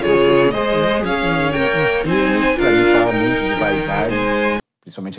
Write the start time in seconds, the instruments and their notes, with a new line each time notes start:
0.00 cello C#3, viola F4, violin G#4 C#5
0.51 cello G#3, viola G#4, violin C5 D#5
1.04 cello C#4, violin C#5 F5
1.52 cello A#3, viola A#4, violin G5
2.03 cello C4, viola D#4, violin C5 G#5
2.56 cello D4, viola F4, violin A#4 F5
3.05 viola D#4, cello D#4, violin G5
3.60 cello D#3
4.07 cello G#3, violin C5 G#5